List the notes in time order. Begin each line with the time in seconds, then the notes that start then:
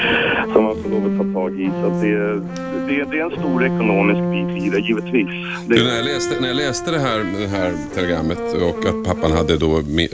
0.00 A#3
0.42 A3
0.82 G3
1.65 F3
2.48 C4
3.36 F3
5.82 F4
7.09 E4
7.48 D4
7.93 C4
8.33 A#3
8.75 A3
9.17 A#3